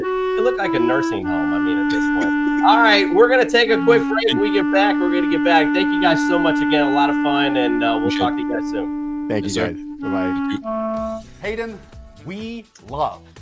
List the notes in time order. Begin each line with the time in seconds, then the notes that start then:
0.00 F#4
0.60 E4
1.20 D4
3.63 C#4
4.25 D4
9.98 C#4
10.61 A3